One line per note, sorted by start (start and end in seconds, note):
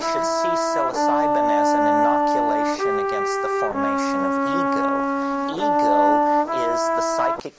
0.00 0.92 E4
0.94 2.78 D4
2.78 3.70 G4
3.72 5.56 C#4
5.57 6.46 D4
6.46 7.38 E4